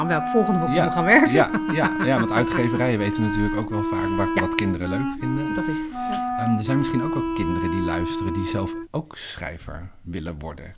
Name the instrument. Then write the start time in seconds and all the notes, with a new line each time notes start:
clarinet
0.00 B3
1.44 D#4
2.17 E4
2.94 D#4
3.67 E4
4.78 C#4
5.16 D#4
5.89 B3
6.63 E4